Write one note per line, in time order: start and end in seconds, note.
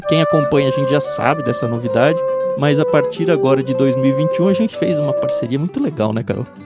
0.03 0.52 D5
0.52 1.03 C5
1.03 1.82 D5
1.83 2.61 C5
2.62 3.14 B4
3.16 3.64 G4
3.64 4.68 C5
4.72 5.47 D5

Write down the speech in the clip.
Quem acompanha a gente já sabe dessa novidade, mas a partir agora de 2021 a gente fez uma parceria muito legal, né, Carol?